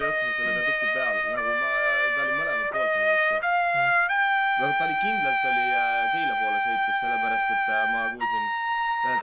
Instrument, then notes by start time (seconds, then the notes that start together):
trumpet
0.00 D#5
1.36 D5
2.72 D#5
3.42 F5
4.08 G5
8.19 A#5